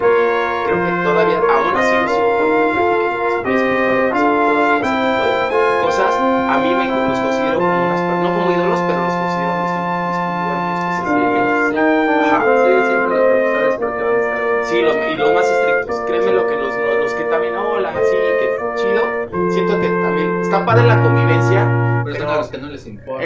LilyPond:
<<
  \new Staff \with { instrumentName = "trumpet" } { \time 4/4 \tempo 4 = 87 cis''4 c''4 cis''8 dis''8 f''4~ | f''4 dis''4 f''4 g''4 | gis''8 g''2~ g''8 a''4~ | a''1 |
f''4 g''4 f''4 dis''4 | d''4. dis''8 f''4 d''4~ | d''2 dis''4 d''4 | c''2 ais'2 | }
  \new Staff \with { instrumentName = "horn" } { \time 4/4 ais'4. a'8 ais'8 c''8 ais'4 | a'8 ais'8 c''4 a'4 c''4~ | c''1~ | c''1 |
ais'2 c''2 | ais'2 c''4 ais'4~ | ais'2 c''4 ais'4 | a'2 f'2 | }
  \new Staff \with { instrumentName = "trombone" } { \time 4/4 f'1~ | f'4 g'4 f'4 e'4 | f'2 e'4 f'4~ | f'1~ |
f'4 dis'8 d'8 c'2 | f'1~ | f'1~ | f'2 cis'2 | }
  \new Staff \with { instrumentName = "tuba" } { \time 4/4 ais4 f4 ais8 c'8 cis'8 dis'8 | f'4 c'4 d'4 c'8 ais8 | a8 ais8 c'2 f4~ | f1 |
d'4 dis'4 a2 | ais2 a4 ais4~ | ais2 a4 ais4 | f2 ais,2 | }
>>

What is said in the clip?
Y creo que todavía, aún así lo sigo poniendo en práctica y me es, muy padre. O sea, todavía ese tipo de cosas, a mí me los considero como unas, no como ídolos, pero los considero, los tengo en un, lugar muy especial en mi mente. Sí. Ajá. Sí, siempre los profesores creo que van a estar en... Sí, los, y los más estrictos. Créeme lo que los, los que también, hola, sí, que chido. Siento que también está padre la convivencia. Pero, son a los que no les importa.